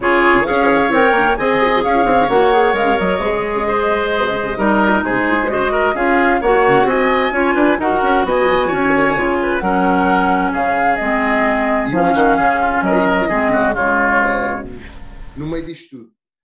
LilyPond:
<<
  \new Staff \with { instrumentName = "flute" } { \time 4/4 \tempo 4 = 131 cis''4 f''4 g''4 gis''4 | f''4 fis''4 f''8 dis''4.~ | dis''2. c''4 | dis''4 f''4 fis''4 gis''4~ |
gis''4 fis''4 gis''2~ | gis''4 fis''2 f''4 | dis''2 f''2 | dis''2 cis''2 | }
  \new Staff \with { instrumentName = "oboe" } { \time 4/4 gis'4 cis''2 dis''4 | cis''1 | c''2 ais'4 gis'4 | c''8 ais'8 gis'4 cis''4 dis''4 |
cis''8 b'8 ais'4 dis''4 cis''4~ | cis''8 b'8 ais'2 gis'4~ | gis'2~ gis'8 fis'8 gis'8 f'8 | ais'4 gis'8 fis'8 f'2 | }
  \new Staff \with { instrumentName = "clarinet" } { \time 4/4 f'4 gis'4 ais'4 gis'4~ | gis'4 fis'8 gis'8 ais'4 gis'4~ | gis'2 dis'2 | fis'4 f'4 fis'2 |
f'4 fis'2. | f'4 cis'2. | c'2 cis'2~ | cis'4 c'4 gis2 | }
  \new Staff \with { instrumentName = "bassoon" } { \time 4/4 cis4 cis'4 c'8 ais8 c'4 | cis'8 c'8 ais4 gis8 fis8 gis4~ | gis2 g4 gis4~ | gis4 cis'4 ais4 c'4 |
cis'8 d'8 dis'8 cis'8 b4 cis'4 | cis4 fis2 cis4 | gis2 f8 dis8 cis4 | fis4 gis4 cis2 | }
>>